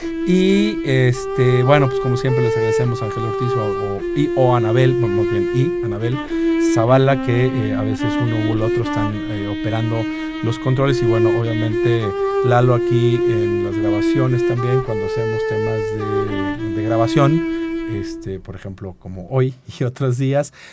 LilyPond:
\new Staff \with { instrumentName = "viola" } { \time 4/4 \tempo 4 = 105 e'2 g'2 | a'4 g'2 f'4~ | f'2~ f'8 e'16 d'16 e'4 | c'2 d'8 dis'8 f'8 d'8 |
dis'2. f'4 | dis'8 f'8 g'4 f'2 | e'4 f'8 g'8 a'2 | g'8 d'8 e'2. | }